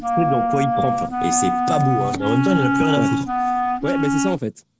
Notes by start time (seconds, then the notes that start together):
0.00 A#3
1.09 B3
2.17 C#4
3.25 B3
3.80 C#4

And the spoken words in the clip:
sais dans quoi il trempe. Et c'est pas beau, hein. mais en même temps, il n'en a plus rien à foutre. Ouais, mais c'est ça en fait.